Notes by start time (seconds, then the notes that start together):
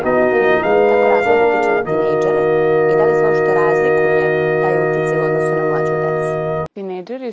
0.00 B3 D#4 F#4 D#5
0.32 A#3
0.63 G#3 B4 F5
1.23 A#3 D4 A#4
1.55 G#4
1.82 D#3 A#3 F#4 D#5